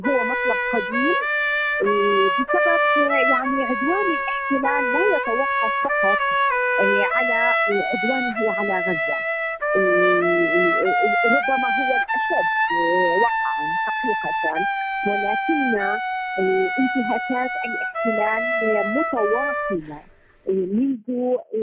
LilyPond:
\new Staff \with { instrumentName = "trumpet" } { \time 4/4 \tempo 4 = 97 b'4. cis''8 d''4 cis''4 | d''4 e''8 cis''2 b'8~ | b'8 cis''4 d''8 cis''8 b'4 e''8~ | e''8 fis''4 e''2 d''8~ |
d''8 e''4 f''4 g''4 a''8~ | a''8 ais''4 a''2 g''8~ | g''4. fis''2~ fis''8~ | fis''4 e''2 d''4 | }